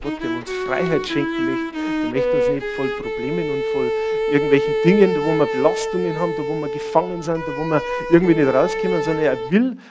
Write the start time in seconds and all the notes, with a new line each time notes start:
0.04 D#4
0.20 E4
0.46 F#4
1.08 E4
1.73 D#4
2.14 B3
2.60 G#4
3.02 A4
7.34 B4
8.22 A4